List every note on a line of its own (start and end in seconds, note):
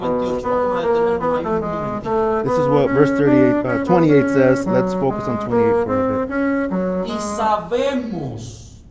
0.00 0.41 B2
0.42 0.82 B3
0.82 1.19 A#3
1.19 1.39 B3
1.44 1.60 A3
1.60 2.00 G#3
2.04 2.44 A3
2.45 2.83 B3
2.83 3.24 C#4
3.24 3.65 D4
3.65 3.86 C#4
3.86 4.06 B3
4.07 4.65 C#4
4.65 5.05 F#3
5.09 5.49 G#3
5.49 5.87 A#3
5.87 6.27 C4
6.28 6.69 C#4
6.70 7.07 F#3
7.07 7.47 G#3